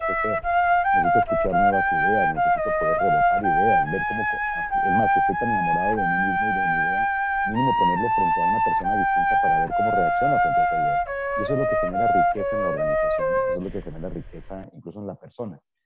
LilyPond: \new Staff \with { instrumentName = "flute" } { \time 4/4 \tempo 4 = 141 e''4 f''4 g''8 f''8 e''8 f''8 | g''4. f''8 dis''4 f''4 | g''4 gis''2 g''4~ | g''8 gis''4. g''2~ |
g''4.~ g''16 ais''4 a''4~ a''16~ | a''8. g''2 f''4~ f''16~ | f''2 cis''4 dis''4 | f''4 cis''4 dis''4 c''4 | }